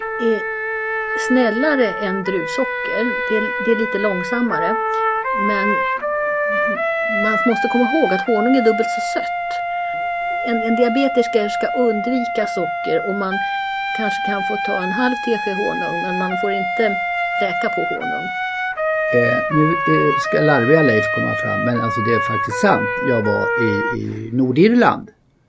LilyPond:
\new Staff \with { instrumentName = "trumpet" } { \time 4/4 \tempo 4 = 80 a'2. b'4~ | b'2 a'4 c''4 | d''4 e''4 g''4 f''4~ | f''1~ |
f''4.~ f''16 g''2 gis''16~ | gis''4.~ gis''16 f''2~ f''16 | fis''4 dis''4 cis''4 dis''4~ | dis''4 cis''4 b'4 ais'4 | }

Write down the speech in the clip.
är snällare än druvsocker. Det är, det är lite långsammare. Men man måste komma ihåg att honung är dubbelt så sött. En, en diabetiker ska undvika socker och man kanske kan få ta en halv tesked honung men man får inte räka på honung. Eh, nu eh, ska larviga Leif komma fram men alltså det är faktiskt sant. Jag var i, i Nordirland